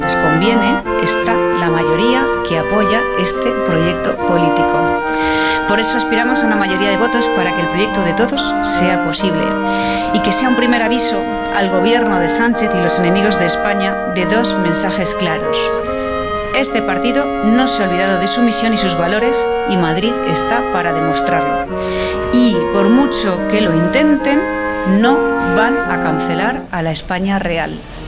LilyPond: <<
  \new Staff \with { instrumentName = "flute" } { \time 4/4 \tempo 4 = 72 f''4 c''4 d''2 | dis''4 f''4 g''2~ | g''2 f''4 dis''8 f''8~ | f''8 gis''8 f''2 dis''4~ |
dis''1 | f''2. fis''4 | gis''4 f''4 dis''4 cis''4 | dis''4 c''4 ais'4 gis'4 | }
  \new Staff \with { instrumentName = "oboe" } { \time 4/4 a'8 ais'8 c''8 a'8 ais'4 d''4 | c''4 ais'2. | c''2 f'4 ais'4 | c''4 ais'4. gis'8 g'4~ |
g'4 ais'4 c''8 cis''8 dis''4 | cis''1 | dis''4 cis''8 c''8 ais'2~ | ais'4 gis'4 f'2 | }
  \new Staff \with { instrumentName = "clarinet" } { \time 4/4 c'4 f'2 g'4~ | g'4 f'4 dis'2~ | dis'2 d'4 dis'4~ | dis'2 d'4 ais4~ |
ais4 dis'4 gis'2~ | gis'2. ais'4 | gis'2 fis'4 f'4 | dis'2 cis'4 c'4 | }
  \new Staff \with { instrumentName = "bassoon" } { \time 4/4 f8 g8 a8 f8 ais4 b4 | c'4 d'4 dis'4. d'8 | c'8 ais8 gis8 g8 gis8 f8 g4 | gis4 ais8 gis8 ais4 dis4~ |
dis4 g4 gis8 ais8 c'8 gis8 | cis'2~ cis'8 c'8 ais4 | c'4 cis'4 fis8 gis8 ais8 gis8 | g4 gis4 ais4 f4 | }
>>